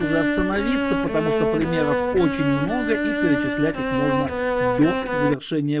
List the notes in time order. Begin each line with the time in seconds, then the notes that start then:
0.00 D4
0.56 C#4
1.07 A3
1.63 B3
2.17 C#4
2.68 D4
3.74 C4
4.28 B3
4.83 C4
5.06 B3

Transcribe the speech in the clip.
уже остановиться, потому что примеров очень много и перечислять их можно до завершения